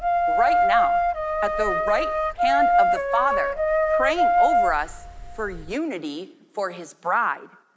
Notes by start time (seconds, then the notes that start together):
0.00 F5
1.14 D#5
2.37 F5
2.95 C#5
3.55 D#5
4.14 F5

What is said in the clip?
right now at the right hand of the Father, praying over us for unity for his bride.